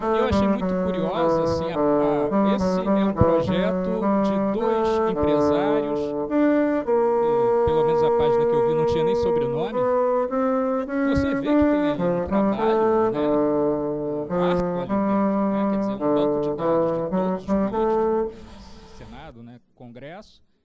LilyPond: \new Staff \with { instrumentName = "bassoon" } { \time 4/4 \tempo 4 = 105 a8 g8 fis4 e4 d4 | g8 fis8 g8 e8 fis4 g4 | a4 d2 d'4 | ais1~ |
ais4 b4 c'4 cis'4 | d'4 f8 g8 a4 d4~ | d4 f4 g2 | d4 e4 fis8 g8 a4 | }